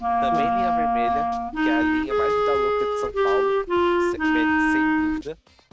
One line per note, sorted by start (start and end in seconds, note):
0.00 1.53 A#3
1.53 2.05 D#4
2.07 3.11 G#4
3.13 3.65 G4
3.66 4.16 F4
4.16 5.20 D#4